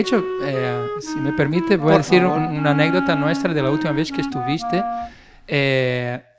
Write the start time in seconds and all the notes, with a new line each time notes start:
0.00 F#4
0.50 G#4
1.02 D#4
1.51 E4
1.77 A#3
2.06 B3
2.53 C#4
3.53 D#4
4.07 C#4
4.30 B3
4.58 A#3